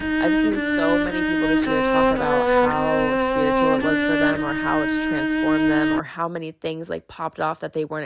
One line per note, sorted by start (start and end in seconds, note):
0.00 0.52 D#4
0.54 1.09 D4
1.09 1.64 D#4
1.65 2.16 C4
2.16 2.70 B3
2.71 3.80 C4
3.80 4.35 D4
4.35 5.99 D#4